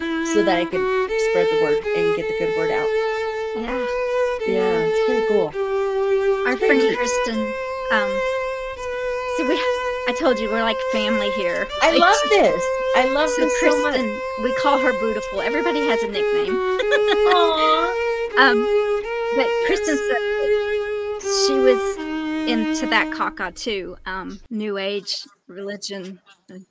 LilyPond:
\new Staff \with { instrumentName = "violin" } { \time 4/4 \tempo 4 = 82 e'4 fis'8 a'4 gis'8 a'4~ | a'4 b'4 a'4. g'8~ | g'4 a'8 b'8 c''2 | b'2 c''2 |
d''4 c''4 b'4 c''4~ | c''4 ais'4 gis'8 fis'8 gis'4 | ais'4 gis'4 ais'4 gis'4~ | gis'4 g'4 dis'2 | }